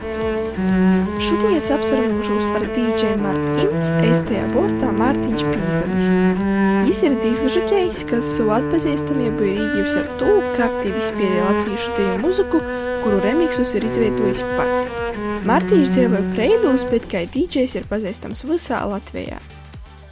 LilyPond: \new Staff \with { instrumentName = "cello" } { \time 4/4 \tempo 4 = 113 a4 fis4 gis4 a4 | gis4 a4 d4 e4 | a,2 d8 e8 fis4 | g4 a2 d4~ |
d2 d'4 b4~ | b8 a8 gis4 ais4 b4~ | b2 b,4 b4 | ais8 gis8 fis2 b4 | }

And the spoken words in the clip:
Šodien es apsarunāšos ar DJ Martins, eistajā bortā Mārtiņš Pīzelis. Ir diskžokejs, kas savu atpazīstamību ir ieguvis ar to, ka aktīvi spēlē latviešu deju muziku, kuru remixus ir izveidojis pats. Mārtiņš dzīvoja Preilūs, bet kā DJs ir pazīstams visā Latvijā.